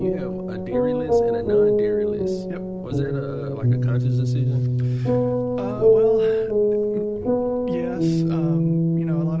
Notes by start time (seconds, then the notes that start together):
0.00 F#3
0.71 B3
1.08 A#3
1.46 G#3
2.17 F#3
2.90 C#3
3.62 B2
5.05 B3
5.79 A3
6.48 G#3
7.25 B3
7.96 E3